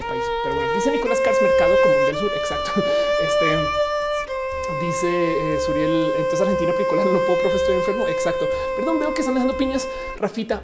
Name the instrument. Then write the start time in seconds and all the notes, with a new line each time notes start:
violin
0.00 A#4
1.05 C5
2.12 D5
4.27 C5